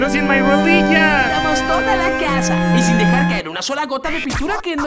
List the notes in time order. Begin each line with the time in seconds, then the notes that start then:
0.00 G3 D4 B4 G5
1.14 C4 D#4 C5
2.27 F3 G#5